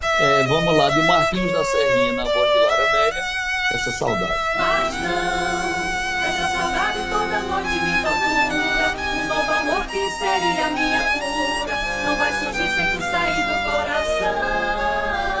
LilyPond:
\new Staff \with { instrumentName = "violin" } { \time 4/4 \tempo 4 = 134 e''4 dis''4 e''4 cis''4~ | cis''4 d''4 e''4 fis''4~ | fis''4 e''2 fis''4~ | fis''1~ |
fis''4 gis''4 a''4 fis''4 | gis''2 ais''2 | gis''4 ais''4 gis''2 | g''4 f''2 dis''4 | }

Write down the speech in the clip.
É, vamos lá, de Marquinhos da Serrinha, na voz de Lara Amélia, Essa Saudade. Mas não, essa saudade toda noite me tortura. Um novo amor que seria minha cura. Não vai surgir sem tu sair do coração.